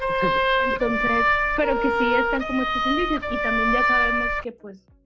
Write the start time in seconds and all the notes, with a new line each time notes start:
0.00 C5
0.79 D5
1.62 A#4
2.39 D#5
3.21 D5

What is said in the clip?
Entonces, pero que sí están como estos indicios y también ya sabemos que pues